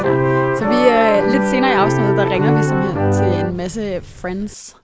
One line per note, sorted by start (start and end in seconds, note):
0.00 0.58 C3
0.00 0.60 E4
0.00 0.60 G4
0.00 0.61 C5
0.60 1.18 F#3
0.60 1.77 D4
0.60 1.17 A4
0.60 0.91 D5
0.93 1.19 C5
1.17 1.77 G3
1.17 2.33 G4
1.17 1.76 B4
1.76 2.35 C3
1.76 2.34 E4
1.76 2.92 A4
2.34 2.92 D3
2.34 2.63 D4
2.34 2.94 F#4
2.63 2.92 C4
2.92 3.50 G2
2.92 3.54 B3
2.92 3.53 D4
2.92 3.54 G4